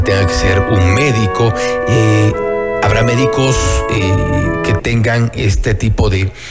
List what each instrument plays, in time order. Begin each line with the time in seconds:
0.00 tuba B3, trombone F#4, horn B4, trumpet D5
0.85 tuba F#3, trumpet C#5
1.08 horn A#4
1.48 tuba B3, horn B4, trumpet D5
1.90 tuba A3
2.31 tuba G#3, trombone E4, trumpet E5
3.14 tuba A3, horn A4, trumpet C#5
3.61 tuba C#4
3.98 tuba F#3, trombone D4, trumpet D5
4.40 tuba E3, trombone E4, horn G#4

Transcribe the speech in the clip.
tenga que ser un médico. ¿Habrá médicos eh, que tengan este tipo de,